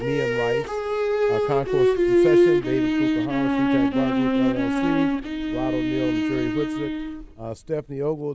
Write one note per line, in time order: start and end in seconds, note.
0.00 0.65 A#4
0.66 1.64 G#4
1.66 1.96 F#4
1.96 2.61 F4
2.63 3.28 D#4
3.28 3.91 C#4
3.91 4.55 C4
4.55 5.20 C#4
5.24 7.20 D#4